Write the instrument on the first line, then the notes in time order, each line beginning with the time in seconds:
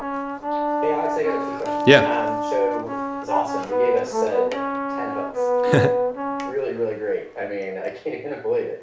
trombone
0.00 C#4
0.41 D4
1.22 C#4
1.63 D4
2.86 C#4
3.27 D4
3.45 C#4
3.69 B3
4.10 A3
4.30 B3
4.51 C#4
5.33 B3
6.14 C#4